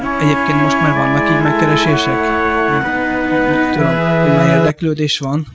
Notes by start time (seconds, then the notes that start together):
0.00 C#4 E4 C#5 G#5
0.94 G#3 D5
1.43 A4
1.86 A3 C#5 F#5
2.81 B3 D#4 B4
3.76 E3 G#4 E5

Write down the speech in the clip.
egyébként most már vannak így megkeresések? Még tudom, hogy már érdeklődés van.